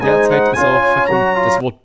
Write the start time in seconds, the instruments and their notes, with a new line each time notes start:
0.00 tuba G#3, trombone D#4, horn C5, trumpet G#5
0.30 trumpet F#5
0.53 tuba C#4, trombone F4, horn C#5, trumpet G#5
1.06 tuba F#3, trombone F#4, trumpet A#5
1.35 trombone F4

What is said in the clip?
der Zeit ist auch fucking das Wort